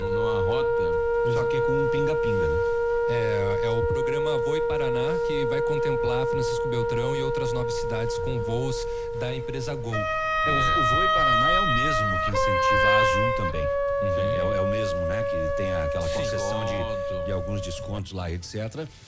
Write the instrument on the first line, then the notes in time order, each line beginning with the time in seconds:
oboe
0.00 A#4
9.92 D#5
12.33 C5
13.52 C#5